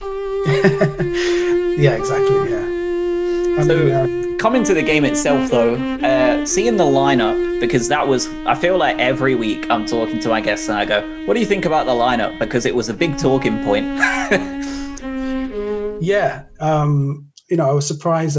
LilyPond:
\new Staff \with { instrumentName = "viola" } { \time 4/4 \tempo 4 = 120 g'2 f'2 | g'4 f'2.~ | f'4 d'8 dis'8 d'8 c'8 ais8 c'8 | d'4 f'2. |
dis'1~ | dis'1~ | dis'2 cis'2~ | cis'2 c'4 gis4 | }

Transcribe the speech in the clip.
yeah, exactly. Yeah. I so mean, uh, coming to the game itself, though, uh, seeing the lineup because that was I feel like every week I'm talking to my guests and I go, "What do you think about the lineup?" Because it was a big talking point. yeah, um, you know, I was surprised.